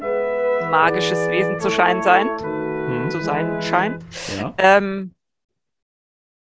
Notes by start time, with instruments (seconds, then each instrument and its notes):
0.00 tuba G#3, trombone B3, horn B4, trumpet E5
0.79 tuba E3, horn G#4, trumpet D5
1.58 trombone A3, tuba A3, horn E4, trumpet C#5
2.41 tuba D#3, horn F#4, trumpet B4
3.19 tuba E3, trombone G#3, horn E4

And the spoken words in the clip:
magisches Wesen zu, scheinen sein, Mhm. zu sein scheint, Ja. ähm,